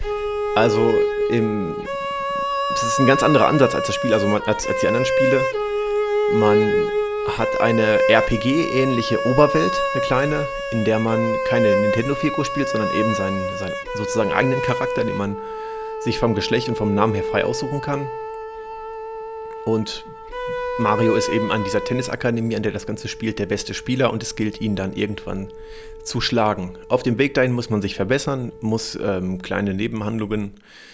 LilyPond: \new Staff \with { instrumentName = "violin" } { \time 4/4 \tempo 4 = 65 gis'2 cis''2~ | cis''8. ais'16 c''4 gis'2 | c''4 cis''2. | c''4 cis''2 b'4~ |
b'8 a'2.~ a'8~ | a'2 b'2 | a'1~ | a'1 | }